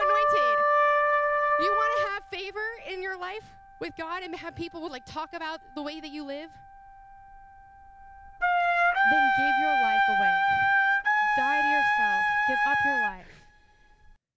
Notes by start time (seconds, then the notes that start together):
0.00 D5
2.10 G5
8.41 F5
8.94 G5
11.04 G#5